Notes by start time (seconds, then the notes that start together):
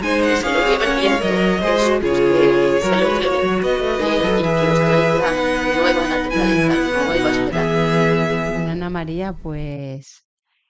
0.00 G#3 D#4 C5 G#5
0.23 F#5
0.42 C#4 G#4 C#5 F5
0.61 C4
0.78 A#3 C#4 F#5
1.01 G#3 F5
1.18 F#3 A#4 D#5
1.60 G#3 G#4 C5
1.81 F#4
2.00 C#3 F4 G#4 C#5
2.81 F#3 F#4 A#4
3.03 G#3 B4
3.22 A#3 C#5
3.42 F#3
3.61 B3 B4 D#5
3.79 A3
4.00 G#3 G#4
4.22 F#3 A4
4.41 E3 G#4 E5
5.21 B3 D#4 F#5
6.29 F#3 E4 G#5
6.54 E3
6.70 B3 F#5
6.93 C#4
7.09 B2 D#4
7.29 A4
7.50 E3 B3 G#4 E5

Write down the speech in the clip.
que se los lleve el viento, eso, pues que se los lleve y que os traiga nueva naturaleza, nueva esperanza. Bueno, Ana María, pues